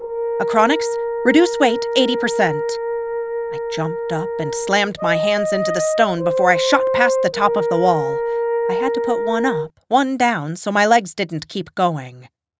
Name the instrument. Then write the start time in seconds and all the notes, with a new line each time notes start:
horn
0.00 A#4
4.97 D#5
6.17 C5
7.33 A#4